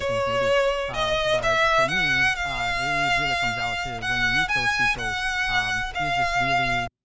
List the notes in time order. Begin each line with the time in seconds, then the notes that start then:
0.00 C#5
0.93 D#5
1.42 E5
1.88 F#5
2.35 F5
4.01 F#5
4.48 G#5
4.98 F#5
5.94 F5